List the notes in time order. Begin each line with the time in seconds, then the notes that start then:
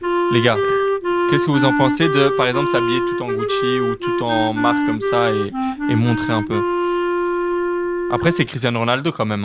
0.01 F4
0.52 G4
1.01 F4
1.50 D4
1.98 G4
2.50 F4
3.25 G4
3.37 G#4
3.47 G4
3.99 F4
4.25 D#4
4.52 D4
4.98 G4
5.50 C4
5.76 D4
6.01 D#4
6.48 F4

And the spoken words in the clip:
Les gars, qu'est-ce que vous en pensez de, par exemple, s'habiller tout en Gucci ou tout en marque comme ça et, et montrer un peu? Après, c'est Cristiano Ronaldo quand même.